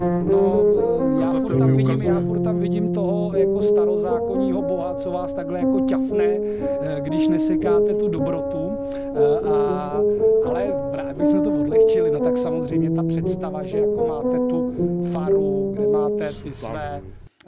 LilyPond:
\new Staff \with { instrumentName = "tuba" } { \time 4/4 \tempo 4 = 118 f8 g8 gis8 ais8 c'4 c4 | f2~ f8 g8 gis4 | ais8 c'8 cis'2 c'4 | gis4 cis'4 dis'4 gis4 |
cis'2 a8 gis8 fis8 gis8 | a8 b8 cis'4 d'4 a4 | b4 e4 fis4 gis8 ais8 | b4 f4 g4 gis4 | }